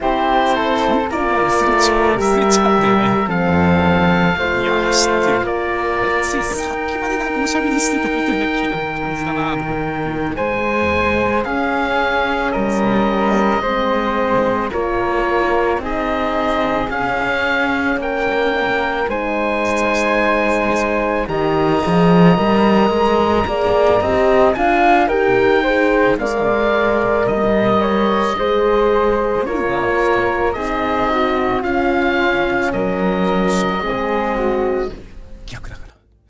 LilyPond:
<<
  \new Staff \with { instrumentName = "oboe" } { \time 4/4 \tempo 4 = 55 c''4 d''4 e''4 f''4~ | f''4 d''4 g''2~ | g''4. gis''4 f''4 dis''8~ | dis''4. cis''4 dis''4 f''8~ |
f''8 g''4 gis''2 ais''8~ | ais''2~ ais''8 gis''8 g''4 | f''4 dis''2 cis''4 | dis''4 f''4 dis''2 | }
  \new Staff \with { instrumentName = "flute" } { \time 4/4 g'8 a'8 ais'2 a'4 | c''4 ais'2.~ | ais'4. c''4 gis'4 ais'8~ | ais'8 c''4 ais'4 gis'4.~ |
gis'8 ais'4 c''2 dis''8~ | dis''4. d''8 dis''8 f''8 ais'8 c''8 | d''4 dis''8 cis''8 c''4 ais'4 | gis'8 fis'8 f'4 ais'4 gis'8 fis'8 | }
  \new Staff \with { instrumentName = "horn" } { \time 4/4 e'4 f'4 g'4 c'4 | f'2 dis'2~ | dis'2~ dis'8 cis'4.~ | cis'8 c'4 f'4 dis'4 cis'8~ |
cis'4. dis'2 g'8 | gis'8 ais'4 gis'8 g'8 f'8 g'8 gis'8 | ais'2 gis'4 f'4 | dis'4 cis'2 c'4 | }
  \new Staff \with { instrumentName = "cello" } { \time 4/4 c'4 ais8 a8 g4 f4 | a4 ais4 dis'2 | dis4. gis4 cis'4 g8~ | g8 gis4 ais4 c'4 cis'8~ |
cis'8 ais4 gis2 dis8 | f8 g8 gis8 ais8 c'8 d'8 dis'4 | gis4 g4 gis4 ais4 | c'4 cis'4 fis4 gis4 | }
>>